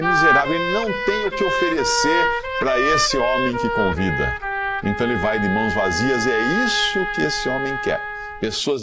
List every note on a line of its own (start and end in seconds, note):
0.00 0.43 G4
0.43 0.86 C5
0.86 1.30 B4
1.31 1.75 C5
1.77 2.42 A#4
2.42 2.65 C5
2.66 3.09 D5
3.09 3.52 C5
3.52 3.95 A#4
3.95 4.40 G#4
4.41 4.82 G4
4.82 8.57 G#4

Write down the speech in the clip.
é miserável, ele não tem o que oferecer para esse homem que convida. Então ele vai de mãos vazias, e é isso que esse homem quer. Pessoas